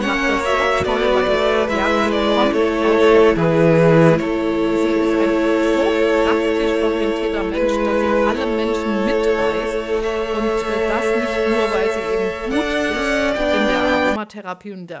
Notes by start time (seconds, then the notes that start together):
0.00 A#3 C#4 C#5 F#5
0.44 F#4 E5
0.84 B3 B4 D5
1.27 A3
1.68 G#3 E4 E5
2.11 D5
2.52 A3 A4 C#5
3.35 E3 G#4 B4
4.18 A3 A4 C#5
7.53 G#3 B4
8.34 A3 A4 C#5
10.01 A4 C#5 E5
12.49 D4 D5 F#5
12.94 C#4
13.34 B3 D4 G5